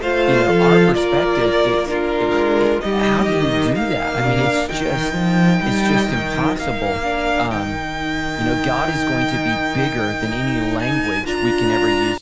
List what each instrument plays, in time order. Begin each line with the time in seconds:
0.00 cello A3, viola F4, violin C5 F5
0.47 cello F3, violin A4
0.93 cello A#3, violin A#4 D5
1.86 viola D4, violin F4 A#4
2.31 cello G#3
2.80 cello G3, viola D#4, violin G4 D#5
3.27 cello D#3
3.74 cello A#3, violin A#4 F5
4.22 viola D4
4.68 cello D#3, viola D#4, violin G5
5.12 cello F3
5.61 cello G3
6.08 cello D#3
6.57 cello A#3, violin F5
7.03 viola D4
7.49 cello D#3, viola D#4, violin G5
10.28 cello D#4
10.79 violin G#5
11.24 cello D4, viola F4, violin A#5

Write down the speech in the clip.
you know our perspective. It's it, it, how do you do that? I mean, it's just it's just impossible. Um, you know, God is going to be bigger than any language we can ever use